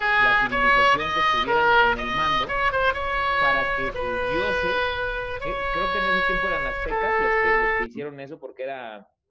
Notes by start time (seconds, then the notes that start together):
0.00 G#4
0.51 C#5
0.98 D#5
1.46 A#4
1.97 D#5
2.47 C#5
2.72 C5
2.93 C#5
3.94 B4
5.40 C#5
6.89 A4